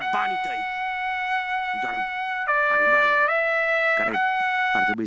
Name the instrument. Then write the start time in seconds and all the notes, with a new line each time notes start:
trumpet
0.00 F#5
2.47 D5
3.27 E5
4.12 F#5